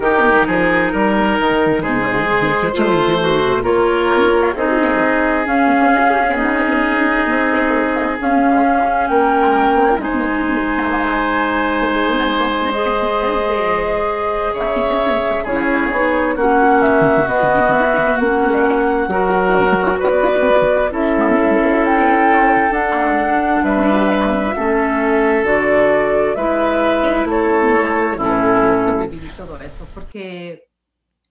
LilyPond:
<<
  \new Staff \with { instrumentName = "flute" } { \time 4/4 \tempo 4 = 66 ais'2 c''2 | cis''4 dis''4 f''4 dis''4~ | dis''4 f''4 g''4 gis''4~ | gis''2 dis''2 |
e''4 cis''4 fis''8 e''8 dis''8 e''8 | fis''2 d''4 e''4 | g''4 fis''4 e''2 | d''4 e''4 cis''4 a'4 | }
  \new Staff \with { instrumentName = "oboe" } { \time 4/4 g'8 gis'8 ais'4 gis'4 c''4 | ais'4 gis'2.~ | gis'2 ais'4 c''4~ | c''1 |
cis''4 gis'4 fis'2~ | fis'4 ais'4 b'4 a'4~ | a'2 b'4 a'4~ | a'4 b'4 a'4 e'4 | }
  \new Staff \with { instrumentName = "clarinet" } { \time 4/4 dis'2~ dis'8 gis'8 f'8 fis'8 | f'4 dis'4 cis'4 dis'4~ | dis'4 cis'2 dis'4~ | dis'2 gis'2~ |
gis'4 e'8 dis'8 cis'4 b4 | cis'4 fis'2 e'4~ | e'4 d'2 cis'4 | fis'4 e'2 cis'4 | }
  \new Staff \with { instrumentName = "bassoon" } { \time 4/4 dis8 f8 g8 dis8 gis4 a4 | ais4 c'4 cis'2 | c'4 cis'4 ais4 gis4~ | gis1 |
cis4 cis'8 b8 ais4 b4 | ais4 fis4 b4 cis'4~ | cis'4 d'4 g4 a4 | d4 gis4 a4 a,4 | }
>>